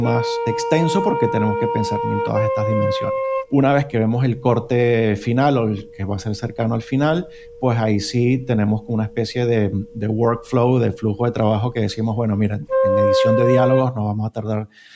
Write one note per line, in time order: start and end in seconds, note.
0.00 2.31 A#4
2.32 3.44 C5
3.44 12.67 A#4
12.68 13.83 C5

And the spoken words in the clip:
más extenso porque tenemos que pensar en todas estas dimensiones. Una vez que vemos el corte final o el que va a ser cercano al final, pues ahí sí tenemos una especie de, de workflow, de flujo de trabajo que decimos, bueno, mira, en edición de diálogos nos vamos a tardar